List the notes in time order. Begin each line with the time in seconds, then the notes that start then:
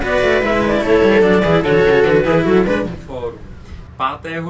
0.00 B3 F#4 B4 D5
0.22 A3
0.41 G#3 E4 E5
0.66 D5
0.80 A3 A4 C#5
1.03 G3
1.21 F#3 D4 D5
1.43 E3 E4 G#4
1.62 D3 F#4 A4 C#5
1.85 C#3
2.05 D3 B4
2.24 E3 E4 G#4
2.44 F#3 F#4 A4
2.66 G#3 D4 B4